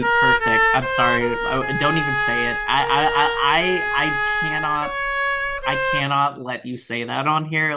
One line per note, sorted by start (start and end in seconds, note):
0.01 0.39 A#4
0.39 0.79 A4
0.81 1.20 C5
1.20 1.60 A#4
1.60 2.79 G#4
2.79 3.59 A#4
3.59 4.79 G#4
4.81 5.61 C#5
5.62 6.02 C5